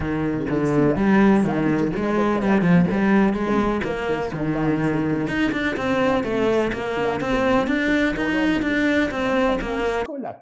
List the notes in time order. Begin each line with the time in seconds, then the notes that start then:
0.00 D#3
0.49 D3
0.96 G3
1.43 D#3
1.95 G#3
2.42 G3
2.61 F3
2.90 G3
3.33 G#3
3.83 A#3
4.32 D#3
5.27 D#4
5.52 D4
5.76 C4
6.23 A3
6.72 A#3
7.20 C4
7.67 D4
8.16 D#4
8.62 D4
9.10 C4
9.61 A#3